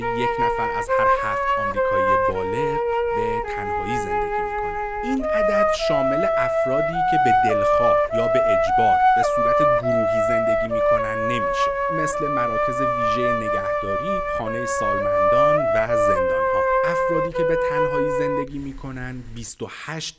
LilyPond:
\new Staff \with { instrumentName = "flute" } { \time 4/4 \tempo 4 = 104 ais'4. c''8 cis''4 c''4 | ais'2 gis'2~ | gis'4 dis''4 e''2 | fis''4 d''4 e''4 fis''4 |
d''4 e''4. d''8 cis''4~ | cis''4 d''2.~ | d''4 cis''4 d''4 e''8 d''8 | c''2 b'2 | }